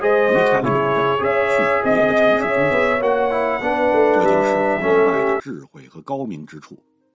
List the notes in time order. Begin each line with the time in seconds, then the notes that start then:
0.00 G#3 G#4 C5 D#5
0.34 F#4
0.61 C#3 E4 G#4 C#5
1.18 C#4 G#4 C#5 E5
1.83 C4 D#5
2.39 C#4 C#5 E5
2.71 B3
3.00 A#3 F#4 F#5
3.30 E4
3.60 B3 D4 B4
3.93 A3
4.22 G3 E5
4.80 A3 C#4 A4
5.11 G4